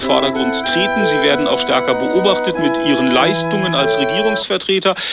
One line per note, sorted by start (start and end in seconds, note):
0.00 0.64 C4
0.00 1.90 E4
0.00 0.32 G4
0.00 0.33 E5
0.32 0.63 A4
0.32 0.63 F#5
0.63 0.97 B3
0.63 3.80 B4
0.63 1.26 G5
0.98 1.29 A3
1.26 2.54 B3
1.26 2.52 F#5
1.90 2.53 D#4
2.53 3.17 E4
2.53 4.43 E4
2.53 3.77 G#5
3.17 3.80 E3
3.77 4.43 A3
3.77 4.43 C#5
3.77 4.40 G5